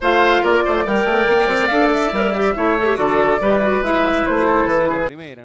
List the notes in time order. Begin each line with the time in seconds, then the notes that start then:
0.01 A3 F4 C5 F5
0.41 A#3 A#4 D5
0.65 A3 C5
0.84 G3 A#4 D5 G5
1.04 A3
1.27 A#3
1.47 C4
1.66 D4 A4 F5
1.92 E5
2.12 G3 A#4
2.35 G4
2.56 A3 E4 C#5
2.78 A4
2.85 G4
2.95 D3 F#4 A4 D5
3.40 G3 G4 B4
3.62 F#4
3.81 G#3 E4 E5
4.26 A3 C5
4.46 A4
4.66 E3 B4
4.88 G#4